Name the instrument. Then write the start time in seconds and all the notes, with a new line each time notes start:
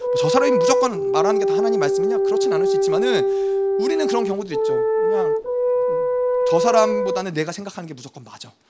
horn
0.00 B4
0.91 G4
4.50 A4
5.44 B4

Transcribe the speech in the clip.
저 사람이 무조건 말하는 게 다 하나님 말씀이냐? 그렇진 않을 수 있지만은 우리는 그런 경우도 있죠. 그냥 음, 저 사람보다는 내가 생각하는 게 무조건 맞아.